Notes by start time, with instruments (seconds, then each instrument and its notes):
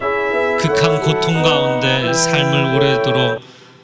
0.00 tuba C#4, trombone E4, horn G#4, trumpet E5
0.32 tuba B3
0.66 tuba A3, horn C#5, trumpet F#5
1.00 tuba F#3, horn A4
1.34 tuba B3, trombone D#4, horn B4
2.01 tuba E3, trombone E4, trumpet G5
2.70 tuba A3, horn C#5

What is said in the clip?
극한 고통 가운데 삶을 오래도록